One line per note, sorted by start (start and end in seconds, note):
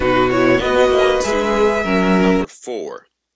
0.00 0.59 B2
0.00 0.30 D#4
0.00 0.61 F#4
0.00 0.29 B4
0.30 0.61 E4
0.30 0.61 C#5
0.59 0.89 B3
0.59 1.22 F#4
0.59 1.83 B4
0.59 1.22 D#5
0.89 1.20 A#3
1.23 1.84 G#3
1.23 1.84 G#4
1.23 2.45 E5
1.83 2.45 F#3
1.83 2.45 C#4
1.83 2.44 A#4